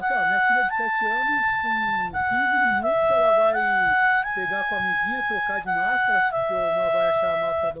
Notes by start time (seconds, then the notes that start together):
0.00 F#5
0.70 A5
2.12 F#5
2.82 E5
3.53 F#5
4.23 G#5
5.65 F#5
6.31 E5